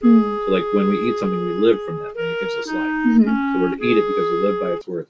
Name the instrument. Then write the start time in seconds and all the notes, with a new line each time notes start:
clarinet
0.01 G#4
2.15 A#4
2.66 D#4
3.23 C#4
3.77 G#4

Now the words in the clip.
Mm-hmm. So, like when we eat something, we live from that thing. It gives us life. hmm So, we're to eat it because we live by its words.